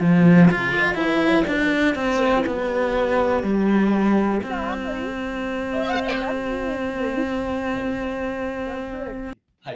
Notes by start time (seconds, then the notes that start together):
0.00 F3
0.51 F4
0.94 E4
1.47 D4
1.95 C4
2.46 B3
3.43 G3
4.43 C4